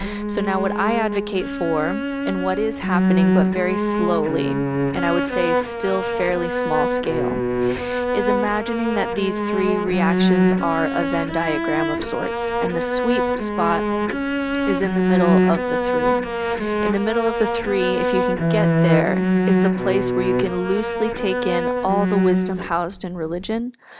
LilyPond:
\new Staff \with { instrumentName = "cello" } { \time 4/4 \tempo 4 = 85 gis2 cis'2 | fis4 gis4 cis4 cis'8 b8 | ais4 b4 b,4 b4 | ais4 gis4 fis4 cis'4 |
e'4 ais4 b4 gis4 | cis'4 fis4 b4 ais8 gis8 | ais4 b4 e4 fis4 | b,4 ais4 b4 fis4 | }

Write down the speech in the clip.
So now what I advocate for and what is happening but very slowly and I would say still fairly small scale, is imagining that these three reactions are a Venn diagram of sorts, and the sweet spot is in the middle of the three. In the middle of the three, if you can get there, is the place where you can loosely take in all the wisdom housed in religion,